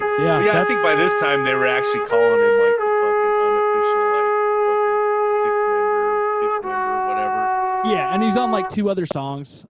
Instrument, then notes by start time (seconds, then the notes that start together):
trombone
0.00 G#4
2.09 A#4
2.78 G#4
6.62 F#4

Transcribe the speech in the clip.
yeah, But yeah, I think by this time they were actually calling him like the fucking unofficial, like fucking sixth member, fifth member, whatever. yeah, and he's on like two other songs.